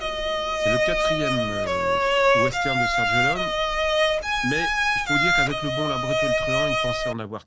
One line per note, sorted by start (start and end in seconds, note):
0.00 1.66 D#5
1.66 2.50 C#5
2.52 3.35 F5
3.35 4.19 D#5
4.22 5.06 G#5
5.06 5.48 F5
5.50 7.13 D#5